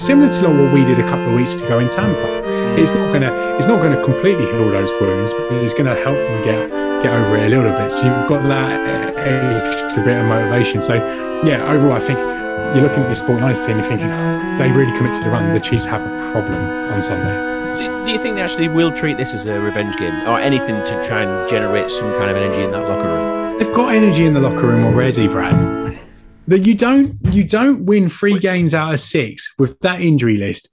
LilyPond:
<<
  \new Staff \with { instrumentName = "clarinet" } { \time 4/4 \tempo 4 = 74 c''2 d''4 dis''4 | f''4 d''2~ d''16 c''8.~ | c''16 d''4 e''8 f''8 g''4 f''8.~ | f''16 g''4 e''8 dis''8 e''8 fis''4~ fis''16~ |
fis''4~ fis''16 gis''2 fis''8.~ | fis''1 | gis''2 fis''8 e''8 d''4 | e''4 cis''4 b'4 a'4 | }
  \new Staff \with { instrumentName = "horn" } { \time 4/4 a'2 ais'2 | c''4~ c''16 ais'2 c''8.~ | c''16 g'2 a'4.~ a'16~ | a'16 g'4. fis'8 g'4 c''8.~ |
c''16 b'2.~ b'8.~ | b'1~ | b'4 cis''2 b'4~ | b'4 a'4. gis'8 e'4 | }
  \new Staff \with { instrumentName = "clarinet" } { \time 4/4 f'2. g'4 | f'2.~ f'8. dis'16~ | dis'16 d'4 c'8 d'8 e'4 d'8.~ | d'4~ d'16 e'2~ e'8.~ |
e'16 dis'4 e'2 dis'8.~ | dis'1 | e'2 fis'2 | e'2 d'4 cis'4 | }
  \new Staff \with { instrumentName = "cello" } { \time 4/4 f2 ais8 a8 g4 | a4~ a16 ais2 a8.~ | a16 b4 c'4 cis'4 d'8.~ | d'16 b4 c'4. b8 a8.~ |
a16 b4 e8 fis8 gis8 e8 b8.~ | b1 | e'8 dis'8 cis'8 b8 ais4 b8 a8 | gis4 a4 e4 a,4 | }
>>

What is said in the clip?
Similar to what we did a couple of weeks ago in Tampa. Mm. It's not gonna it's not gonna completely heal those wounds, but it's gonna help them get get over it a little bit. So you've got that extra bit of motivation. So yeah, overall I think you're looking at this 49ers team, you're thinking, oh, if they really commit to the run, the Chiefs have a problem on Sunday. Do you think they actually will treat this as a revenge game or anything to try and generate some kind of energy in that locker room? They've got energy in the locker room already, Brad that you don't you don't win three games out of six with that injury list